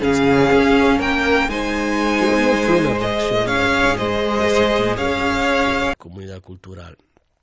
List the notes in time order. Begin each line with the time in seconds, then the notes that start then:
0.00 C#3 C#4 G#4 F5
0.51 C#4
0.97 A#3 A#4 G5
1.48 G#3 D#4 C5 G#5
2.99 G#4 D#5
3.45 C#4 C#5 F5
3.96 G#3 C5 D#5
4.96 C#4 C#5 F5